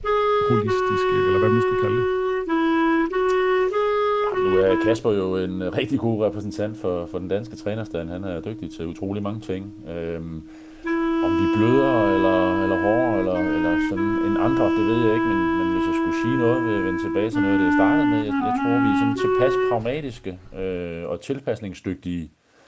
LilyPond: \new Staff \with { instrumentName = "clarinet" } { \time 4/4 \tempo 4 = 97 gis'4 fis'2. | e'4 fis'4 gis'4 fis'8 e'8 | dis'1~ | dis'1~ |
dis'4. e'2~ e'8~ | e'4. dis'4 e'4.~ | e'1 | d'4. cis'16 b16 cis'4 fis'4 | }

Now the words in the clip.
holistiske, eller hvad man nu skal kalde det? Jamen, nu er Kasper jo en rigtig god repræsentant for, for den danske trænerstand. Han er dygtig til utrolig mange ting. Øhm, om vi bløder eller, eller hårdere eller, eller sådan en andre, det ved jeg ikke, men, men hvis jeg skulle sige noget, vil jeg vende tilbage til noget af det, jeg startede med. Jeg, jeg tror, vi er sådan tilpas pragmatiske øh, og tilpasningsdygtige.